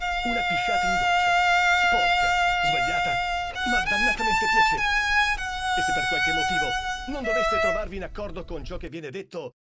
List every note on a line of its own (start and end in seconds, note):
0.00 3.52 F5
3.55 3.85 F#5
3.85 4.16 G#5
4.18 4.77 A5
4.77 5.37 G#5
5.37 7.21 F#5
7.24 7.85 E5